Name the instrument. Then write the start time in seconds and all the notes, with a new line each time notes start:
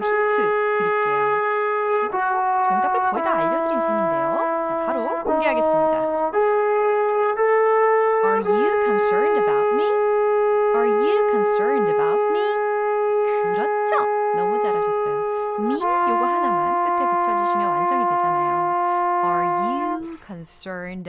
trombone
0.00 G#4
2.12 F#4
3.15 E4
5.27 D#4
6.33 G#4
7.36 A4
8.44 G#4
15.80 F4